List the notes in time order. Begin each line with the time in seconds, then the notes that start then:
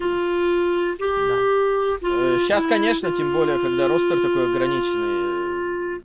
0.00 F4
0.99 G4
2.01 F4
2.52 E4
3.00 F4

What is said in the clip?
но- Да. Сейчас, конечно, тем более, когда roster такой ограниченный. э,